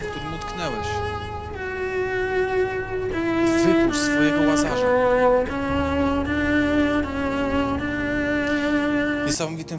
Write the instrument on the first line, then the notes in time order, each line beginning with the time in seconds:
cello
0.00 G#4
1.54 F#4
3.12 E4
3.89 D4
4.68 B3
5.49 C#4
6.25 D4
7.03 C#4
7.79 D4